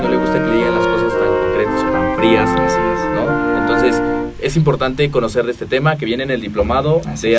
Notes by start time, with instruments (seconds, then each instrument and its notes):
0.00 bassoon F#3, clarinet D#4, oboe A#4, flute D#5
0.57 bassoon F3, clarinet F4, flute C#5
1.09 bassoon D#3, clarinet F#4, flute C5
1.63 bassoon C3, clarinet D#4, oboe A4
1.92 oboe G4
2.16 bassoon F3, clarinet C4, oboe A4
2.72 clarinet F4
2.98 clarinet D#4
3.20 bassoon A#2, clarinet D4, oboe F4, flute A#4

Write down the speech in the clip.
no le gusta que le digan las cosas tan concretas o tan frías, Así es. ¿no? Entonces, es importante conocer de este tema que viene en el diplomado Así de.